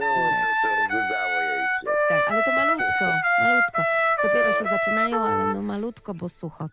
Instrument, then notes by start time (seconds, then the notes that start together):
trumpet
0.00 A5
0.89 F#5
1.85 D5
2.30 E5
2.78 F#5
3.23 F5
3.73 E5
4.17 D5
4.64 E5
5.11 A4